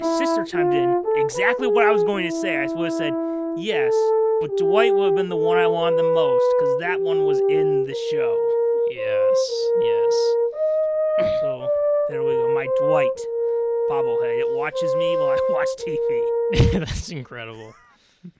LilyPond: \new Staff \with { instrumentName = "horn" } { \time 4/4 \tempo 4 = 114 e'4 f'4 a'8 b'8 gis'4 | e'2. a'4~ | a'8 g'4. a'4 b'4~ | b'4 g'2 ais'4~ |
ais'4 c''4 ais'2 | dis''2 d''4 ais'4 | c''4 ais'2. | c''2 ais'2 | }